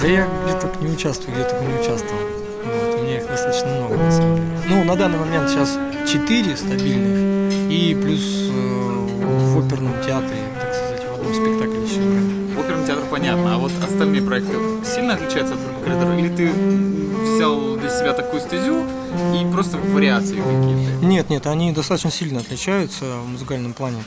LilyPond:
\new Staff \with { instrumentName = "double bass" } { \time 4/4 \tempo 4 = 91 fis2 b8 ais8 gis4 | ais4 b4 e4 e'8 d'8 | cis'4 d'4 g2~ | g2 c4 c'4 |
b4 a4 g4 c'4 | f4 g4 a8 b8 c'4 | f4 g4 a4 b4 | c'4 f4 g4 c4 | }